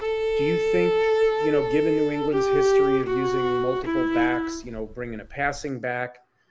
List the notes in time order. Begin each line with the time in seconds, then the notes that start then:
0.00 A4
2.31 G4
3.06 F#4
3.85 E4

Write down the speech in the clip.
do you think, you know, given New England's history of using multiple backs, you know, bringing a passing back,